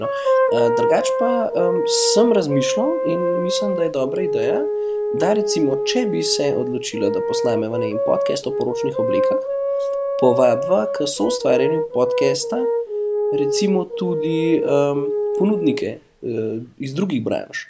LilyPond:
\new Staff \with { instrumentName = "horn" } { \time 4/4 \tempo 4 = 121 cis''8 c''8 ais'4 c''4 ais'4~ | ais'4 c''2. | gis'1~ | gis'2 ais'4. b'8 |
cis''4 gis'8 ais'8 c''4 cis''4~ | cis''2~ cis''8 b'8 ais'4 | b'4 ais'4 gis'2 | ais'2 gis'2 | }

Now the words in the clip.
No. Uh, drugač pa um, sem razmišljal in mislim, da je dobra ideja. Da, recimo, če bi se odločila, da posnamemo ne vem, podcast o poročnih oblikah, povabva k soustvarjanju podcasta, recimo tudi um, ponudnike iz drugih branž.